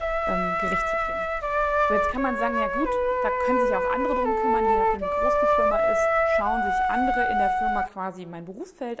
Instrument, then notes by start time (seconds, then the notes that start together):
flute
0.00 E5
1.41 D5
2.16 C#5
2.85 B4
4.24 A4
5.00 D5
5.70 E5
6.43 F#5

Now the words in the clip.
ähm, Gericht zu gehen. So, jetzt kann man sagen, ja gut, da können sich auch andere drum kümmern, je nachdem wie groß die Firma ist, schauen sich andere in der Firma quasi mein Berufsfeld